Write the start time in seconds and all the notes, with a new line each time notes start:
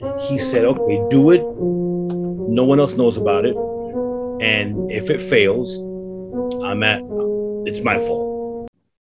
0.01 C#4
0.38 C4
0.76 A#3
1.59 F3
2.37 F#3
3.18 G#3
3.55 A#3
3.93 B3
4.75 F#3
6.32 B3
7.09 G#3
7.91 A#3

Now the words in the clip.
He said, "Okay, do it. No one else knows about it, and if it fails, I'm at. It's my fault."